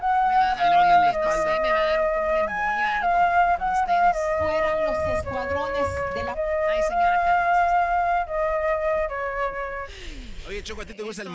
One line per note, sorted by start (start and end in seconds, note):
0.00 0.55 F#5
0.58 1.12 F5
1.12 2.47 D#5
2.47 3.02 G#5
3.02 3.57 F5
3.58 3.86 F#5
3.87 4.12 F5
4.12 5.22 D#5
5.24 6.34 C#5
6.34 6.89 D#5
6.89 8.26 F5
8.26 9.08 D#5
9.08 9.91 C#5